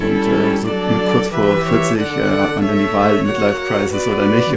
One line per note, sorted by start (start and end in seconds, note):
0.00 0.65 G3
0.00 0.63 C#4
0.00 0.65 E4
0.00 0.64 A4
0.63 1.30 F#3
0.63 1.28 D4
0.63 1.31 A4
0.63 1.31 D5
1.30 1.95 E3
1.30 1.95 G4
1.30 1.63 B4
1.30 1.97 E5
1.63 1.96 C#5
1.95 2.60 D3
1.95 3.25 A4
1.95 2.61 D5
1.95 2.61 F#5
2.61 3.25 A3
2.61 3.90 C#5
2.61 3.25 E5
3.25 3.89 A#3
3.25 4.54 F#4
3.25 3.90 F#5
3.89 4.54 B3
3.89 4.54 B4
3.89 4.54 D5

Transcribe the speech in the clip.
Und äh, so mit kurz vor 40 äh, hat man dann die Wahl, Midlife Crisis oder nicht.